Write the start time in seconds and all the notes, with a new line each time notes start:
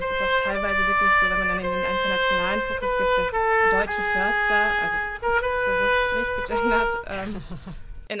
0.00 C5
0.54 D5
1.62 C5
2.81 B4
3.32 A4
3.86 G#4
5.22 A#4
5.41 B4
6.50 A#4